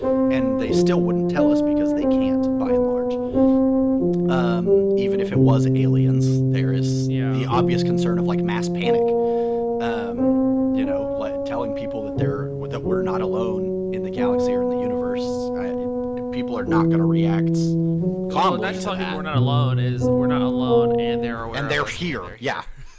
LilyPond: \new Staff \with { instrumentName = "tuba" } { \time 4/4 \tempo 4 = 90 c'4 f4 d'4 c'4 | b4 c'4 f4 g4 | c2.~ c16 f8.~ | f4~ f16 ais2 c'8.~ |
c'16 cis'2 cis4 fis8.~ | fis4~ fis16 b2~ b8.~ | b4 e2 fis4~ | fis4 b,4 b4 ais4 | }